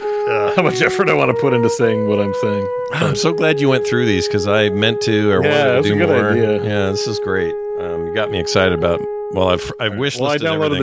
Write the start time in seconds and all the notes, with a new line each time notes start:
0.00 G#4
0.58 F#4
1.22 A#4
1.79 B4
3.01 G#4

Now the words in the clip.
how much effort I want to put into saying what I'm saying. I'm so glad you went through these because I meant to or Yeah, wanted to do more. idea. Yeah, this is great. Um, you got me excited about. Well, I've I wish Well, I downloaded everything.